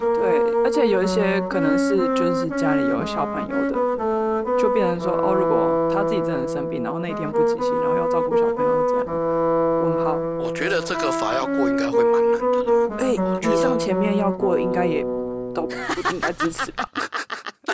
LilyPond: \new Staff \with { instrumentName = "bassoon" } { \time 4/4 \tempo 4 = 121 ais2 fis4 cis'4 | c'4 cis'4 gis4 cis'8 b8 | a4 b4 e2~ | e2~ e16 gis8 ais8 b8.~ |
b8. ais8 b4 e4.~ e16~ | e2 e'4 cis'4 | ais4 b8 ais8 gis8 fis8 e4 | fis4 b,2. | }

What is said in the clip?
对，而且有一些可能是就是家里有小朋友的。就变成说，哦，如果他自己真的生病，然后那一天不集薪，然后要照顾小朋友，又怎样？问号？我觉得这个法要过，应该会蛮难的啦。哎、欸，以上前面要过，应该也都不应该支持吧？